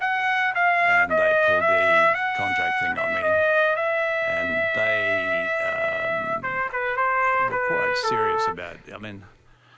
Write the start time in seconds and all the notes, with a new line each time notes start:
0.00 F#5
0.54 F5
1.09 D#5
1.60 E5
2.14 F#5
2.96 E5
3.22 D#5
3.75 E5
6.42 C5
6.72 B4
6.96 C5
7.51 B4
8.03 A4